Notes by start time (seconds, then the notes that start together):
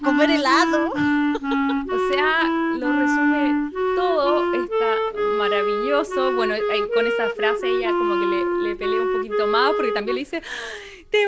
0.00 D4
0.44 E4
0.91 D4
1.39 C#4
1.85 F#4
2.36 E4
2.80 D4
3.71 F#4
4.22 F4
4.67 A4
5.13 G#4
6.07 F#4
6.55 G#4
6.88 A#4
7.36 G#4
7.59 F#4
7.82 F4
8.78 F#4
9.27 G#4
10.04 F#4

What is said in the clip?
comer helado. O sea, lo resume todo, está maravilloso. Bueno, con esa frase ella como que le, le pelea un poquito más porque también le dice, te